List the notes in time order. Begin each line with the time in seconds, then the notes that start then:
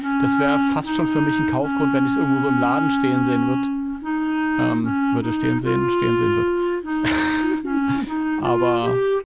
0.00 C#4
0.83 D#4
1.59 C#4
4.01 D#4
4.81 C#4
5.20 D#4
5.63 F4
6.82 D#4
7.62 C#4
8.06 D#4
8.41 F4
8.81 G4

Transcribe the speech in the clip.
Das wäre fast schon für mich ein Kaufgrund, wenn ich es irgendwo so im Laden stehen sehen würde. Ähm, würde stehen sehen, stehen sehen wird. Aber